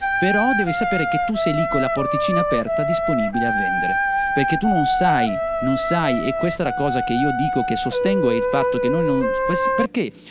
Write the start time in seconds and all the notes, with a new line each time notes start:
0.01 G5
0.65 F5
1.33 E5
1.97 D5
2.65 E5
3.32 G5
4.61 F#5
5.26 E5
6.61 F#5
7.91 B4
9.21 C5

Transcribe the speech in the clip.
Però devi sapere che tu sei lì con la porticina aperta disponibile a vendere. Perché tu non sai, non sai e questa è la cosa che io dico, che sostengo, è il fatto che noi non... Perché